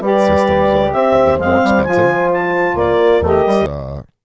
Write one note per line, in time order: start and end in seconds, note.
0.00 0.92 G3
0.00 1.39 G4
0.00 0.92 B4
0.00 0.93 D5
0.93 1.38 C4
0.93 2.78 C5
0.93 1.39 E5
1.38 1.61 G#3
1.38 1.85 C4
1.38 1.83 F5
1.63 1.86 G3
1.83 2.74 F3
1.83 3.22 F4
1.83 2.29 G#5
2.33 2.77 A5
2.74 3.20 A#3
2.74 3.66 A#4
2.74 3.23 D5
3.22 3.45 A3
3.22 3.66 G4
3.22 3.66 D#5
3.46 3.66 G3